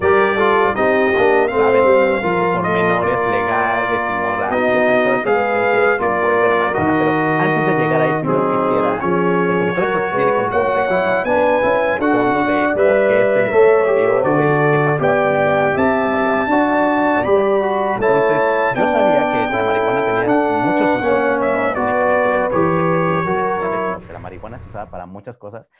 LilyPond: <<
  \new Staff \with { instrumentName = "trumpet" } { \time 4/4 \tempo 4 = 80 d''4 dis''4 f''4. dis''8 | d''2 dis''4 f''4 | d''4 dis''2 gis'4 | cis''2 fis''4 gis''4 |
fis''4 e''2 d''4 | g''4 a''2 b''4 | a''4 g''2 fis''4~ | fis''8 e''8 d''4 cis''2 | }
  \new Staff \with { instrumentName = "horn" } { \time 4/4 ais'8 a'8 g'4 c''4 ais'8 a'8 | ais'2 fis'4 b'4 | ais'2. dis'4 | gis'4 ais'8 b'8 cis''4 b'4 |
a'8 d''4. cis''4 a'4 | d''4 e''4 d''2 | cis''4 d''4 a'4. b'8 | cis''4 b'2 ais'4 | }
  \new Staff \with { instrumentName = "trombone" } { \time 4/4 g'8 f'8 dis'8 d'8 c'4 f'4~ | f'2 dis'4 gis'4 | f'4 fis'2 c'4 | cis'4 fis'4. e'8 d'8 e'8 |
fis'4 b'4 a'8 g'8 fis'4 | g'2 fis'4 g'8 fis'8 | e'4 d'4 e'4 d'4 | cis'4 fis'4 g'4 fis'8 e'8 | }
  \new Staff \with { instrumentName = "tuba" } { \time 4/4 g4 c'8 ais8 a8 g8 f4 | ais2 b4 gis4 | ais4 dis2 fis4 | f4 fis8 gis8 ais8 fis8 b8 cis'8 |
d'4 g4 a4 d4 | b4 c'4 d'4 g4 | a4 b4 cis'4 d'4 | ais4 b4 e4 fis4 | }
>>